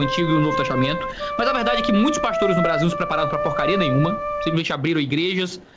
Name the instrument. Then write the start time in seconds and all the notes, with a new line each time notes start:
flute
0.00 C5
1.18 D5
2.28 E5
2.87 D5